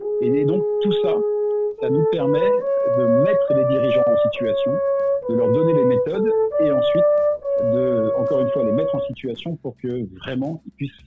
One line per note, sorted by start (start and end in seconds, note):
0.00 1.74 G#4
1.78 2.17 A4
2.17 2.60 B4
2.60 3.47 C#5
3.47 4.34 D5
4.34 5.21 C#5
5.22 6.09 B4
6.12 6.51 A4
6.51 7.38 D5
7.42 9.13 C#5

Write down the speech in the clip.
Et donc tout ça, ça nous permet de mettre les dirigeants en situation, de leur donner les méthodes et ensuite de, encore une fois, les mettre en situation pour que vraiment ils puissent